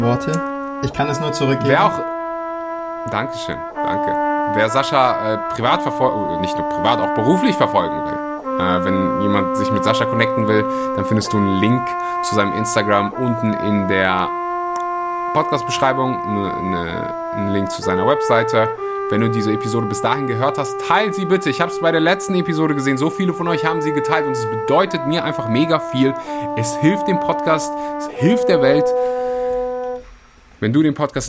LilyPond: \new Staff \with { instrumentName = "trombone" } { \time 4/4 \tempo 4 = 64 cis'4 e'2. | d'4 e'4 d'2~ | d'4 c'2. | f'2 e'4 f'4~ |
f'2 e'4 a'4 | g'1~ | g'4 a'4. e'4. | d'2 b2 | }